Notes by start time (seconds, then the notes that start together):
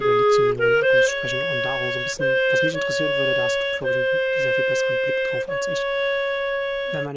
0.00 G#4
0.58 A#4
0.82 C5
1.07 C#5
2.18 C5
2.73 C#5
3.83 C5
5.47 C#5